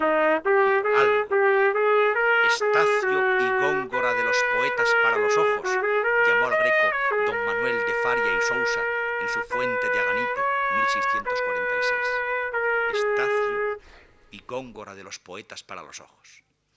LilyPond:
\new Staff \with { instrumentName = "trumpet" } { \time 4/4 \tempo 4 = 139 dis'4 g'4 gis'4 g'4 | gis'4 ais'4 gis'4 fis'4~ | fis'4 b'2 ais'4 | gis'4 fis'8 gis'8 ais'4 dis''4 |
cis''8 gis'8 ais'2.~ | ais'2 b'2 | cis''2 b'2~ | b'4 ais'4 gis'2 | }